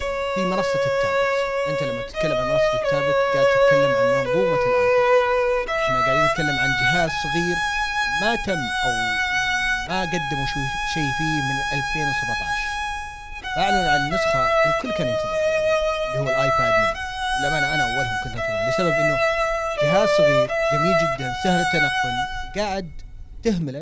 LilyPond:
\new Staff \with { instrumentName = "violin" } { \time 4/4 \tempo 4 = 85 cis''2. dis''4 | cis''2 b'2 | e''4 fis''4 gis''2 | fis''2 gis''2~ |
gis''2. fis''4 | e''4 dis''2 e''4 | fis''2 e''2 | d''4 e''4 fis''2 | }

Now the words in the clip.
في منصة التابلت أنت لما تتكلم عن منصة التابلت قاعد تتكلم عن منظومة الآيباد. إحنا قاعدين نتكلم عن جهاز صغير ما تم أو ما قدموا شيء فيه من 2017 فأعلنوا عن النسخة الكل كان ينتظرها للأمانة اللي هو الآيباد ميني. والأمانة أنا أولهم كنت أنتظرها لسبب إنه جهاز صغير جميل جدا سهل التنقل وقاعد تهمله.